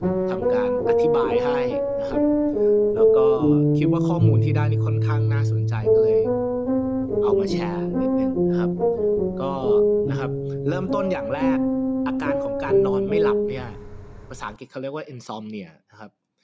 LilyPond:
\new Staff \with { instrumentName = "tuba" } { \time 4/4 \tempo 4 = 142 fis4 b4 ais4 b4 | cis'4 d'4 gis4 a4 | d4 e4 a,2~ | a,4.~ a,16 a4 b4 c'16~ |
c'8. gis8 g8 f4 c'4 f16~ | f8. ais8 gis8 fis4 gis4 cis16~ | cis4.~ cis16 cis'4~ cis'16 c'4~ | c'4 cis'4 g4 gis4 | }